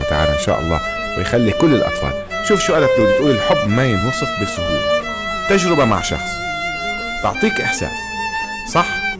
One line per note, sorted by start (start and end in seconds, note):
0.00 0.46 D5
0.47 1.35 E5
1.35 2.26 D5
2.30 2.75 E5
2.75 3.21 C5
3.21 3.67 D5
3.69 4.56 E5
4.56 5.02 D5
5.03 5.94 E5
5.95 7.33 F5
7.33 7.77 G5
7.77 8.69 A5
8.72 9.16 G5